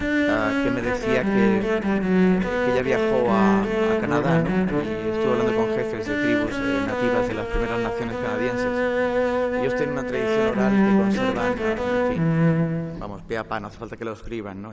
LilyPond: \new Staff \with { instrumentName = "cello" } { \time 4/4 \tempo 4 = 148 d'4 cis'4 b8 a8 g4 | a8 g8 fis4 b4 a4 | g4 a4 d8 e8 fis8 d8 | a2. d'4 |
cis'4 b4 ais2 | b1~ | b4 a4 g4. c'8 | b8 a8 b4 e2 | }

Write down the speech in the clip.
que me decía que, eh, que ella viajó a, Canadá ¿no? y estuvo hablando con jefes de tribus eh, nativas de las primeras naciones canadienses. Ellos tienen una tradición oral que conservan, ah, en fin, vamos, pie a pa, no hace falta que lo escriban, ¿no?